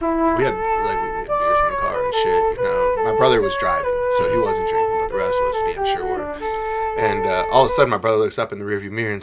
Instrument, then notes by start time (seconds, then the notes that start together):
flute
0.01 E4
0.40 A4
1.28 D5
1.70 C#5
1.92 B4
2.12 A4
2.56 B4
2.96 A4
3.41 C#5
3.83 B4
4.45 A4
5.10 B4
5.52 A4
5.76 G4
5.97 F#4
6.17 D4
6.40 A4
7.67 B4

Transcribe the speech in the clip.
we had like we had beers in the car and shit. You know, my brother was driving, so he wasn't drinking, but the rest of us damn sure were. And uh, all of a sudden, my brother looks up in the rearview mirror and